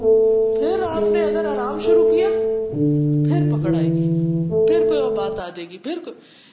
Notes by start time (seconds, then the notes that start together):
0.00 A3
0.94 G#3
1.82 A3
2.72 D3
3.61 E3
4.49 A3